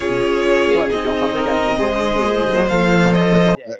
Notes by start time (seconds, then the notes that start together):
0.00 C#4 F4 G#4 C#5
0.89 C4 D#4 D#5
1.35 A#4
1.78 G#3 G#4 C5
2.48 F#3
2.68 F3 A4 F5
3.14 D#5